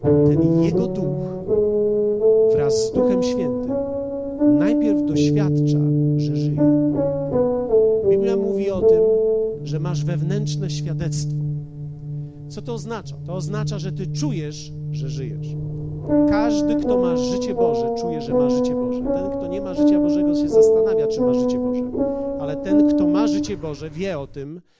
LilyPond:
\new Staff \with { instrumentName = "tuba" } { \time 4/4 \tempo 4 = 82 d8 e8 fis4 gis4 a4 | b4 cis'4 d'4 d4~ | d4 d'8 cis'8 b8 a8 g4 | a4 d2.~ |
d1~ | d2 d'4 b4 | ais4 b4 cis'4 d'4 | a4 b4 cis'4 d'4 | }